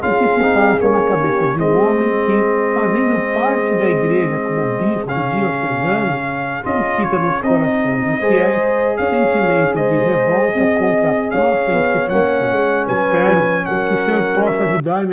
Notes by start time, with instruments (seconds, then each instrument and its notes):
0.00 tuba C#4, trombone F4, horn G#4, trumpet F5
0.39 tuba C4, trombone D#4
0.79 tuba A#3, trombone C#4, trumpet C#5
1.20 horn G4
1.56 tuba G#3, trombone C4, horn G#4, trumpet D#5
5.05 tuba C#3, trombone C#4, trumpet F5
6.63 tuba C#4, trombone F4, trumpet D#5
7.03 trumpet C#5
7.42 tuba C4, trombone D#4, trumpet D#5
8.20 tuba G#3, trombone G#4, horn C5
8.96 tuba C#4, horn C#5, trumpet F5
9.75 tuba G#3, horn C5, trumpet D#5
10.54 tuba C4, horn D#5
11.30 tuba C#4, horn C#5, trumpet F5
11.72 tuba B3
12.09 tuba A#3, trombone C#4, trumpet F#5
12.51 tuba G#3
12.86 tuba F#3, horn B4, trumpet G#5
13.26 tuba F3
13.65 tuba F#3, horn A#4, trumpet F#5
14.45 trumpet E5